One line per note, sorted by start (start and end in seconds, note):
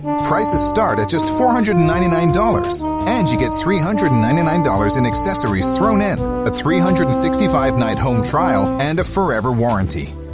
0.00 1.10 D4
1.10 1.65 D#4
1.65 2.76 F4
2.76 3.87 D#4
3.88 5.55 D4
5.55 6.11 C4
6.13 6.64 B3
6.64 8.03 C4
8.03 8.31 B3
8.34 8.89 C4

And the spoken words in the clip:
Prices start at just $499, and you get $399 in accessories thrown in, a 365 night home trial, and a forever warranty.